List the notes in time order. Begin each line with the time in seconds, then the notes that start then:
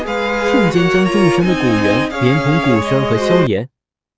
0.00 G#3 G#4
0.06 B4 F5
0.68 A#3 F#4 F#5
0.74 C#5
1.05 F4 A#5
1.40 C4 D#4 D#5 G#5
2.09 C#4 G#4 C#5 F5
2.77 G#3
2.83 D#5
3.15 F#4 C5